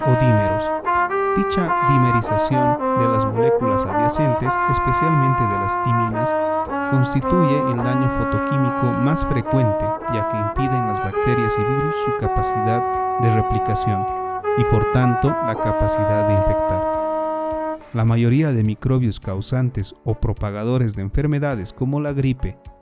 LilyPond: \new Staff \with { instrumentName = "trombone" } { \time 4/4 \tempo 4 = 108 dis'4. f'8 g'4 f'4 | dis'8 d'8 c'4 ais8 c'8 d'8 dis'8 | f'2. dis'4 | cis'4 c'4 cis'2~ |
cis'4 dis'4 e'4 fis'4 | gis'2 fis'2~ | fis'2 gis'4 fis'8 e'8 | dis'1 | }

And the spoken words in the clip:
o dímeros. Dicha dimerización de las moléculas adyacentes, especialmente de las timinas, constituye el daño fotoquímico más frecuente ya que impide en las bacterias y virus su capacidad de replicación y por tanto la capacidad de infectar. La mayoría de microbios causantes o propagadores de enfermedades como la gripe,